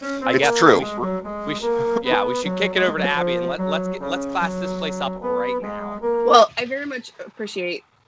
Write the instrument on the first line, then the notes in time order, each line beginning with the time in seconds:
bassoon
0.01 C#4
0.21 C4
0.41 A#3
0.80 G#3
1.01 F#3
1.23 G#3
1.61 A#3
2.03 B3
2.44 F#3
2.75 G#3
2.96 F#3
3.14 F3
3.57 F#3
3.99 C#3
4.40 F#3
5.20 B3
5.61 G#3
6.01 A#3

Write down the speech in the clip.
I it's guess true. We, should, we sh- yeah, we should kick it over to Abby and let let's get let's class this place up right now. Well, I very much appreciate